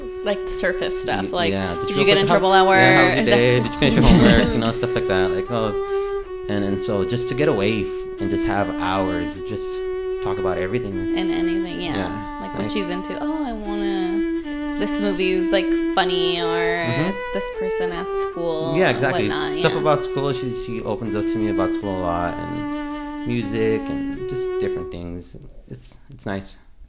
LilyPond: \new Staff \with { instrumentName = "viola" } { \time 4/4 \tempo 4 = 77 fis'2 g'4 fis'8 e'8 | d'2 fis'4 g'4 | fis'2~ fis'8 e'8 d'4 | fis'2 e'4 d'4~ |
d'4. e'4 d'4 e'8~ | e'8 fis'8 a'8 b'4 a'8 g'8 fis'8~ | fis'2. e'4 | d'2 cis'4 fis'4 | }